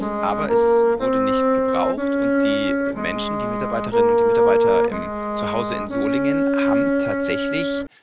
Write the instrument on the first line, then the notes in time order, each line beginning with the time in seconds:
bassoon
0.00 G#3
0.48 A#3
0.99 C4
1.96 C#4
2.95 G#3
3.91 A#3
4.90 G#3
5.88 C#4